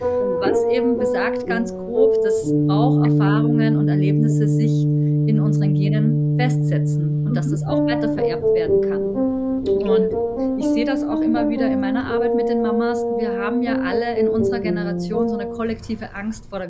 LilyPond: \new Staff \with { instrumentName = "tuba" } { \time 4/4 \tempo 4 = 123 b4 ais4 b4 fis4 | a4 d2.~ | d1~ | d2.~ d8. d'16~ |
d'8. ais8 a8 g4 c'4 g16~ | g16 a8 ais8 c'8 d'4 dis'8 d'8 c'16~ | c'8. ais2.~ ais16 | c'8 ais8 a8 g8 f4 ais4 | }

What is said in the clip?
genau. was eben besagt ganz grob, dass auch Erfahrungen und Erlebnisse sich in unseren Genen festsetzen und mhm. dass das auch weiter vererbt werden kann. Und ich sehe das auch immer wieder in meiner Arbeit mit den Mamas. Wir haben ja alle in unserer Generation so eine kollektive Angst vor der